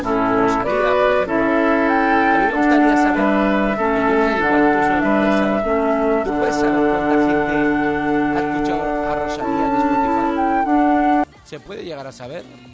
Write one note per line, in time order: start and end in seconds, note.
0.00 0.62 A2
0.00 0.64 C#4
0.00 0.65 E4
0.00 0.63 A4
0.62 1.24 B3
0.62 1.26 F#4
0.62 1.26 B4
0.62 1.26 D5
1.24 2.49 C#4
1.24 2.50 E4
1.24 3.14 A4
1.24 1.88 E5
1.88 2.50 G5
2.50 3.75 D4
2.50 3.15 D4
2.50 3.14 F#5
3.14 3.78 G3
3.14 3.77 B4
3.14 4.39 E5
3.77 4.40 A3
3.77 4.36 C#4
3.77 5.02 A4
4.36 5.02 D3
4.36 5.61 D4
4.36 5.00 F#5
5.00 5.63 G3
5.00 5.62 B4
5.00 6.24 E5
5.62 6.26 A3
5.62 6.25 C#4
5.62 11.24 A4
6.24 8.76 D3
6.24 9.40 D4
6.24 9.37 F#5
8.76 9.38 D4
9.39 10.65 C#4
9.39 9.67 E4
9.39 10.33 A5
9.67 9.98 D4
10.03 10.65 E4
10.36 10.65 G5
10.65 11.24 D4
10.65 11.24 F#5